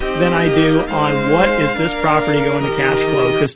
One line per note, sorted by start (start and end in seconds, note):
0.00 0.43 C4
0.00 1.74 D#4
0.00 0.87 G4
0.00 0.87 D#5
0.44 0.87 A#3
0.87 1.75 G#3
0.87 1.75 C5
0.87 2.60 F5
1.74 2.61 A#3
1.74 2.61 D4
1.74 3.46 A#4
2.60 3.46 D#3
2.60 3.46 G4
2.60 3.46 D#5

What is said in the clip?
than I do on what is this property going to cash flow. Because